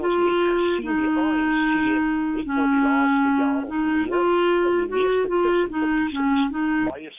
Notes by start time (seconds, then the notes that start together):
0.00 F4
0.82 D#4
2.44 C#4
3.66 D#4
4.09 F4
4.88 F#4
5.27 F4
5.69 D#4
6.11 C#4
6.50 D#4